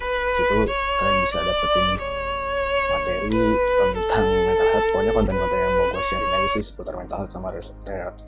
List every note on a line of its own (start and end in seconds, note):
0.00 0.66 B4
0.66 1.31 C#5
1.31 1.97 D5
1.98 3.30 C#5
3.31 3.94 B4
3.94 5.26 A4
5.30 5.93 B4
5.93 6.59 C#5